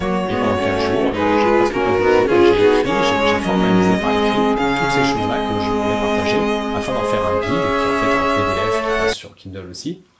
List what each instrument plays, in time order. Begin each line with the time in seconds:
0.00 cello F#3, viola A#3, saxophone F#4, violin C#5
0.29 cello G#3, viola B3
0.58 cello A3, viola C#4
1.12 cello G#3, viola D#4, saxophone G#4, violin B4
1.43 viola F4
1.71 cello A#3, saxophone C#4, viola F#4, violin A#4
1.99 cello B3, saxophone D#4
2.25 cello C#4, saxophone F4, viola F4, violin G#4
2.54 cello B3, viola D#4, saxophone F#4
2.84 cello A#3, viola C#4, saxophone G#4, violin C#5
3.14 cello G#3
3.41 cello F#3, saxophone A#4, violin D#5
3.98 cello G#3, viola C4, saxophone G#4
4.56 cello C#3, viola C#4, violin F5
5.15 cello G#3, viola C4, violin D#5
6.85 viola G#4, saxophone C5
7.40 cello C#4, violin E5
7.47 saxophone C#5
8.56 cello A3, viola A4
8.87 violin F#5